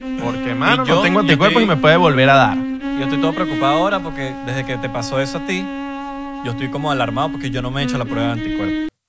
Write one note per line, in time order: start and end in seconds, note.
0.00 0.84 C4
0.85 1.40 C#4
1.41 1.68 D#4
1.69 2.80 C4
2.80 3.32 C#4
3.32 3.88 D#4
3.89 7.78 C#4
7.78 8.06 B3
8.07 8.35 C#4
8.35 8.89 D#4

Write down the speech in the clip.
Porque, mano, yo- no tengo anticuerpos estoy- y me puede volver a dar. Y yo estoy todo preocupado ahora porque desde que te pasó eso a ti, yo estoy como alarmado porque yo no me he hecho la prueba de anticuerpo.